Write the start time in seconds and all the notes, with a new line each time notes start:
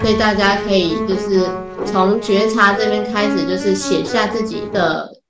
0.00 A3
0.48 G#3
0.88 A3
1.13 G#3
1.35 F#3
1.84 G#3
2.27 A3
2.73 B3
3.16 C#4
3.59 D4
3.80 C#4
4.08 B3
4.30 A3
4.51 G#3
4.76 F#3